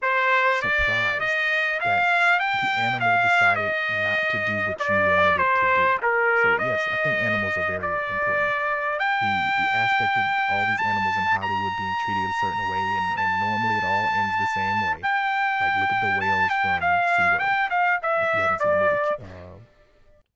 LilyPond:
\new Staff \with { instrumentName = "trumpet" } { \time 4/4 \tempo 4 = 100 c''4 d''4 dis''4 f''4 | g''4 f''4 dis''2 | d''4 c''4 ais'4 dis''4~ | dis''4 d''2 g''4~ |
g''2 a''4 ais''4~ | ais''2 a''2~ | a''4 g''2 a''8 g''8 | f''4 g''8 f''8 e''4 d''4 | }